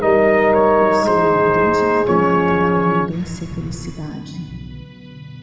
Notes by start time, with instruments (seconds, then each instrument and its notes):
0.00 tuba G3, trombone D#4, horn A#4, trumpet D#5
0.53 trumpet C#5
1.02 tuba G#3, horn G#4, trumpet C5
2.07 tuba F3, trombone C#4, trumpet C#5